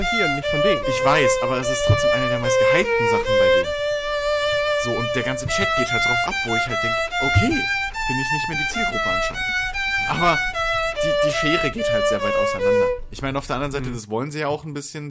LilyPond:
\new Staff \with { instrumentName = "violin" } { \time 4/4 \tempo 4 = 148 f''4 d''4 c''2 | d''2 c''4 ais'4 | c''4 d''2.~ | d''4. e''4 f''4 g''8 |
f''8 e''4 f''4 g''4 a''8~ | a''4 g''8 f''8 e''4 fis''4 | g''4 fis''4 e''4 d''4 | e''4 d''4 cis''4 b'4 | }